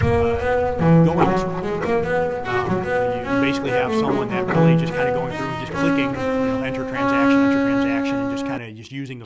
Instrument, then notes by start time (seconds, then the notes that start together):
double bass
0.01 A#3
0.40 B3
0.79 E3
1.24 F#3
1.62 G#3
1.84 A#3
2.03 B3
2.45 F#4
2.67 F#3
2.84 B3
3.24 C#4
3.68 B3
3.87 A3
4.11 G#3
4.29 F#3
4.53 E3
4.90 B3
5.30 D#4
5.73 C#4
6.15 C4
6.94 C#4